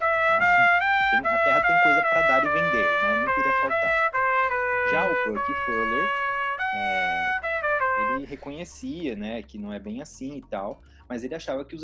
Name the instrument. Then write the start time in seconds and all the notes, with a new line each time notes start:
trumpet
0.00 E5
0.40 F5
0.80 G5
1.24 E5
1.63 F5
2.03 E5
2.45 D5
3.26 C5
3.69 E5
4.13 C5
4.49 B4
5.35 C#5
6.58 F#5
7.42 E5
7.62 D5
7.80 C5